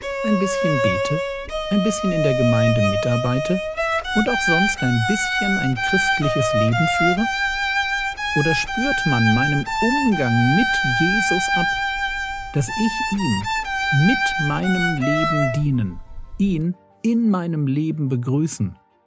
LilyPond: \new Staff \with { instrumentName = "violin" } { \time 4/4 \tempo 4 = 123 cis''2. dis''4~ | dis''2.~ dis''8. e''16~ | e''16 fis''8 g''4 fis''2 g''16~ | g''8. dis''4 f''4 g''4~ g''16~ |
g''8. gis''4 g''2 a''16~ | a''8. g''2.~ g''16~ | g''2 a''4 ais''8 a''8 | g''2 fis''8. e''4~ e''16 | }